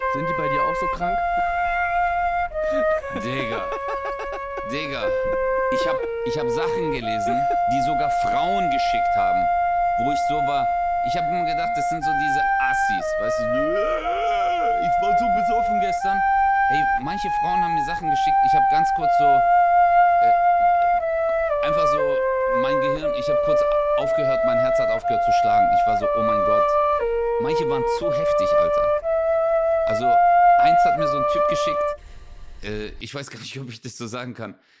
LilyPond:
\new Staff \with { instrumentName = "flute" } { \time 4/4 \tempo 4 = 60 c''4 f''4. dis''8 cis''4~ | cis''4 c''4 ais'4 f''4~ | f''1 | g''4 dis''4 f''2 |
g''4 gis''4 g''4 f''4~ | f''4 e''8 d''8 c''4 d''4 | e''4 f''4 d''4 ais'4 | d''4 e''4 f''4 d''4 | }